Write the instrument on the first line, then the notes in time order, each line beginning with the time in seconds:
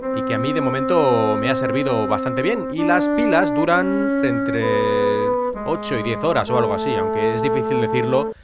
bassoon
0.00 C4
2.76 D4
3.69 C#4
4.60 B3
5.54 G#3
6.46 A3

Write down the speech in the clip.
Y que a mí de momento me ha servido bastante bien. Y las pilas duran entre 8 y 10 horas o algo así, aunque es difícil decirlo,